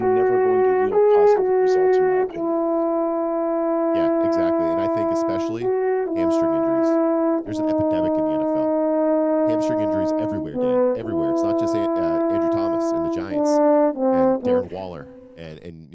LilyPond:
\new Staff \with { instrumentName = "horn" } { \time 4/4 \tempo 4 = 131 fis'2 gis'4 fis'4~ | fis'4 e'2.~ | e'1~ | e'16 fis'4 e'2~ e'8.~ |
e'16 dis'2.~ dis'8.~ | dis'2. b4 | e'1~ | e'4 d'4. c'4 b8 | }